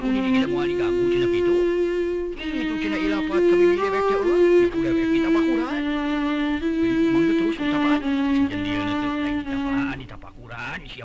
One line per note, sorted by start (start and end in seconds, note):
0.00 0.45 C4
0.45 2.34 F4
2.39 3.32 D#4
3.32 3.77 F4
3.77 4.22 G4
4.22 4.69 F4
4.73 5.67 E4
5.68 6.61 D4
6.61 7.55 E4
7.58 8.01 D4
8.01 8.48 C#4
8.51 9.44 D4
9.44 9.91 C#4